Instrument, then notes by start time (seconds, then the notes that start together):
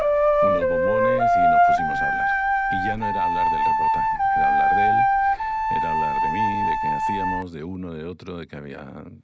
flute
0.00 D5
0.60 C5
1.19 F5
1.76 G5
3.00 A5
4.17 G5
5.37 A5